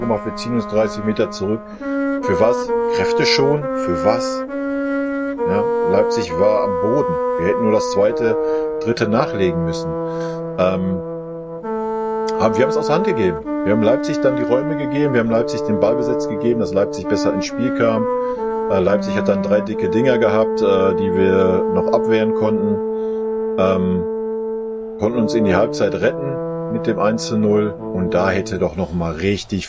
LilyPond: \new Staff \with { instrumentName = "bassoon" } { \time 4/4 \tempo 4 = 67 gis2 cis'8 b8 ais4 | c'4 cis'4 ais4 b4~ | b4 dis4 e2~ | e4 a2 d'4~ |
d'4 d2 d'8 cis'8 | b8 a8 g4 a2~ | a1 | d4 e2 a,4 | }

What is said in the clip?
gemacht, wir ziehen uns 30 Meter zurück. Für was? Kräfte schon? Für was? Ja, Leipzig war am Boden. Wir hätten nur das zweite, dritte nachlegen müssen. Ähm, haben, wir haben es aus der Hand gegeben. Wir haben Leipzig dann die Räume gegeben, wir haben Leipzig den Ballbesitz gegeben, dass Leipzig besser ins Spiel kam. Äh, Leipzig hat dann drei dicke Dinger gehabt, äh, die wir noch abwehren konnten. Ähm, konnten uns in die Halbzeit retten mit dem 1 zu 0 und da hätte doch noch mal richtig